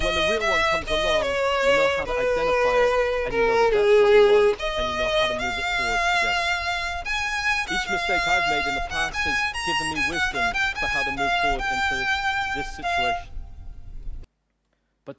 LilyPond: \new Staff \with { instrumentName = "violin" } { \time 4/4 \tempo 4 = 145 dis''4 e''4 dis''4 cis''4~ | cis''4 b'2. | ais'4 gis'2 dis''4~ | dis''4 f''2.~ |
f''4 gis''4. fis''8 f''4~ | f''4. fis''8 gis''4 ais''4 | gis''8 fis''8 f''8 g''8 gis''4 f''4 | g''2. f''4 | }